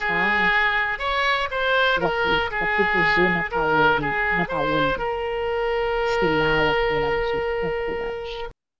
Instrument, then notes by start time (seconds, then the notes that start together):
oboe
0.00 G#4
0.99 C#5
1.50 C5
2.00 A#4
2.50 G#4
3.51 A#4
4.01 G#4
4.48 C5
4.98 A#4